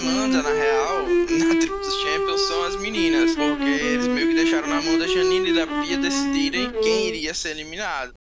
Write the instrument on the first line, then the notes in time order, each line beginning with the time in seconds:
viola
0.00 C4
0.43 A4
0.87 G4
1.06 F4
1.28 E4
1.67 G4
2.95 E4
3.35 D4
3.56 C#4
3.80 B3
4.19 E4
4.64 D4
4.83 E4
5.03 F#4
5.45 E4
5.68 D4
5.87 C#4
6.54 B3
6.74 A3